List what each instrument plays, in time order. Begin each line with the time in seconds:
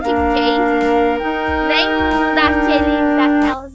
0.00 bassoon A#3, clarinet D4, oboe A#4, flute F5
1.18 clarinet D#4, bassoon D#4, flute G5
2.37 bassoon D4
2.96 clarinet D4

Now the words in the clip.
de queijo. Nem um daqueles, daquelas